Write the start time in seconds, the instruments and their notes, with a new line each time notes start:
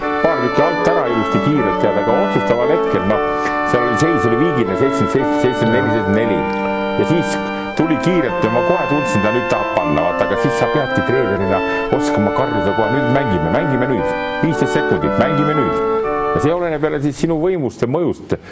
0.00 bassoon D4, trombone F#4, clarinet A4, oboe D5
0.26 bassoon C#4, trombone E4
0.51 bassoon B3, trombone D4
0.76 clarinet G#4
1.02 bassoon A3, trombone C#4, clarinet A4, oboe E5
1.29 bassoon G3
1.52 bassoon F#3, trombone D4, oboe D5
1.78 oboe E5
2.07 bassoon G3, clarinet B4
2.58 bassoon A3, trombone C#4, clarinet A4
2.85 oboe D5
3.10 bassoon D3, trombone F#4
4.65 bassoon C#4, trombone E4, oboe E5
5.16 trombone D4, bassoon D4, oboe F#5
5.71 bassoon D3
6.21 bassoon G3, clarinet A#4, oboe G5
7.74 bassoon C4, trombone E4, clarinet C5
8.26 bassoon F3, trombone F4, oboe A5
9.32 bassoon F4
9.58 bassoon E4
9.80 bassoon D4, clarinet D5
10.09 bassoon C4
10.32 bassoon A#3, oboe G5
10.83 bassoon C4, trombone E4, clarinet C5
11.12 clarinet A#4
11.37 bassoon C#4, clarinet A4, oboe A5
11.89 bassoon D4, trombone D4, oboe F#5
12.42 bassoon D3
12.90 bassoon D4
13.46 bassoon C#4
13.94 bassoon B3, clarinet B4, oboe G5
14.48 bassoon A3, clarinet F#4, oboe F#5
15.00 bassoon G3, clarinet B4, oboe E5
15.50 bassoon A3, trombone C#4, clarinet A4
16.02 bassoon D3, trombone F#4, oboe D5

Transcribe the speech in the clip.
paar tükki alt ära ilusti kiirelt tead, aga otsustaval hetkel noh, seal oli seis oli viigiline seitsekümmend seitse, seitsekümmend neli, seitsekümmend neli ja siis tuli kiirelt ja ma kohe tundsin, ta nüüd tahab panna, vaata, aga siis sa peadki treenerina oskama karjuda kohe, nüüd mängime, mängime nüüd, viisteist sekundit, mängime nüüd. Ja see oleneb jälle siis sinu võimust ja mõjust,